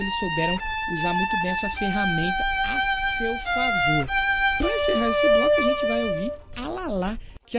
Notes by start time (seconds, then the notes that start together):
0.00 A#5
0.59 A5
1.75 G5
3.45 F5
4.08 G5
4.62 D5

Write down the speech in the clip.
Eles souberam usar muito bem essa ferramenta a seu favor. Para encerrar esse bloco, a gente vai ouvir Alalá, que